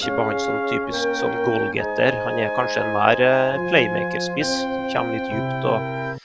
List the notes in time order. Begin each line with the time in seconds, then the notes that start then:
0.00 C#4 G#4 F5
0.88 A#3 A#4 G5
1.75 G#3 D#4 C5 G#5
3.53 F3 F4
4.39 C4 G5
5.29 C3 E4
5.76 A#4